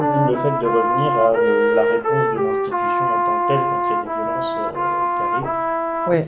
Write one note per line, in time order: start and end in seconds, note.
0.00 0.33 D4
0.33 0.64 E4
0.64 1.32 F4
1.34 2.02 A#4
2.03 2.36 A4
2.36 2.71 G4
2.71 4.05 F4
4.05 4.74 E4
4.74 5.42 F4
5.44 6.12 E4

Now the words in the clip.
De... D'où le fait de revenir à le, la réponse de l'institution en tant que telle quand il y a des violences qui arrivent. Oui.